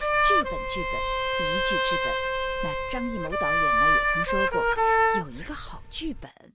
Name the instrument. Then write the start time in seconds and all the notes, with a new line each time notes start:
oboe
0.00 D5
0.44 C5
3.31 D5
4.26 C5
4.51 A#4
4.76 A4